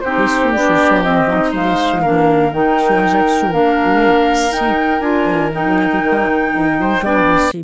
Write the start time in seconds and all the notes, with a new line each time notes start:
0.00 C4 D#4 G4 C5
0.51 B3 D4 D5
1.02 C4 D#5
1.27 D#4
1.51 G#3 C5 F5
2.01 A#3 D4 A#4
2.51 D#3 D#4 G5
3.52 A#3 D4 F5
4.51 D#4 G5
5.00 D4 F4 G#5
5.52 D#4 G5
6.02 D#3
6.52 D#4
6.80 C5
7.03 B3 D4 D5